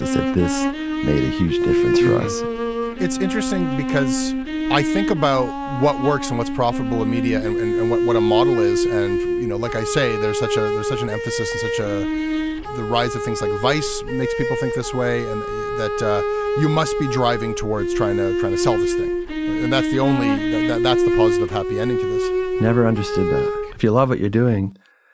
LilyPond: \new Staff \with { instrumentName = "viola" } { \time 4/4 \tempo 4 = 81 c'8 cis'8 dis'4 f'4 ais4 | c'2 dis'4 cis'4~ | cis'4 c'4 f'2~ | f'4 gis'2 ais'4 |
dis'4 gis'2 ais'4 | gis'1 | f'2 dis'4 cis'8 dis'8 | f'4 fis'2 gis'4 | }